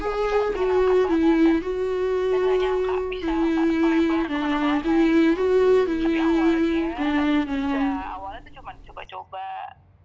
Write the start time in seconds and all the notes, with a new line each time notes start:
0.00 G#4
0.55 F#4
1.08 E4
1.61 F#4
3.22 E4
4.28 D4
4.84 E4
5.36 F#4
5.86 E4
6.97 D4
7.46 C#4